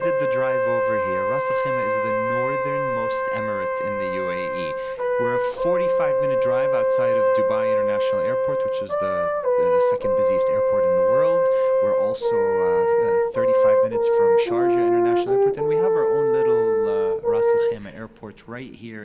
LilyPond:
\new Staff \with { instrumentName = "horn" } { \time 4/4 \tempo 4 = 108 c''1~ | c''1~ | c''4 b'4 c''2~ | c''1 |
d''4 b'4 c''2~ | c''2 ais'2 | c''4 ais'4 f'4. g'8 | a'2. ais'4 | }